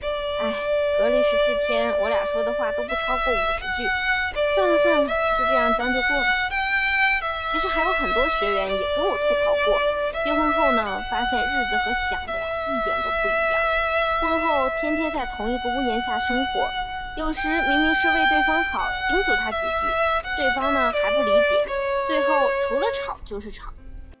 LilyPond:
\new Staff \with { instrumentName = "violin" } { \time 4/4 \tempo 4 = 83 d''1 | e''4 fis''4 d''4 e''4 | fis''4 g''4 e''2 | d''2 e''4 fis''4~ |
fis''4 e''2.~ | e''4 fis''2. | g''2 fis''4 e''4 | fis''8 e''8 d''4 cis''2 | }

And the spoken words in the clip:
哎，隔离十四天，我俩说的话都不超过五十句，算了算了，就这样将就过吧。其实还有很多学员也跟我吐槽过，结婚后呢，发现日子和想的呀一点都不一样。婚后天天在同一个屋檐下生活，有时明明是为对方好，叮嘱他几句，对方呢还不理解，最后除了吵就是吵。